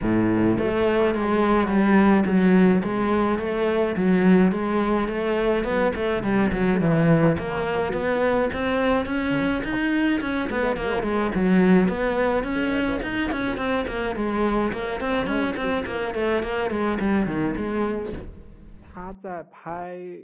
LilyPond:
\new Staff \with { instrumentName = "cello" } { \time 4/4 \tempo 4 = 106 a,4 a4 gis4 g4 | fis4 gis4 a4 fis4 | gis4 a4 b8 a8 g8 fis8 | e4 ais4 b4 c'4 |
cis'4 dis'4 cis'8 b8 ais8 gis8 | fis4 b4 cis'4 dis'8 cis'8 | c'8 ais8 gis4 ais8 c'8 cis'8 c'8 | ais8 a8 ais8 gis8 g8 dis8 gis4 | }